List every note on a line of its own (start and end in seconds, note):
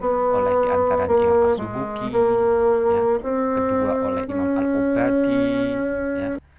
0.00 1.07 B3
1.07 1.56 A#3
1.56 2.10 G#3
2.11 3.19 A#3
3.22 4.27 C4
4.27 6.38 C#4